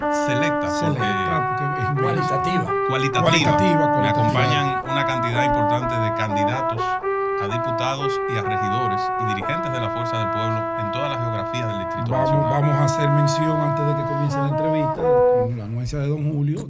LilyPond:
\new Staff \with { instrumentName = "trombone" } { \time 4/4 \tempo 4 = 124 d'2 fis'2 | g'8 fis'4 g'4 fis'16 e'16 d'4~ | d'4 fis'4 e'4 d'4 | e'4 d'8 e'8 fis'8 g'4 e'8~ |
e'8 g'4 fis'2 e'8~ | e'1~ | e'4 dis'4 e'2~ | e'4. cis'8 dis'4 b4 | }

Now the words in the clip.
selecta. Selecta, porque, porque es inmensa. Cualitativa. cualitativa. Cualitativa, Me cualitativa. acompañan una cantidad importante de candidatos a diputados y a regidores y dirigentes de la Fuerza del Pueblo en toda la geografía del Distrito Vamos, Nacional. vamos a hacer mención antes de que comience la entrevista con la anuencia de don Julio,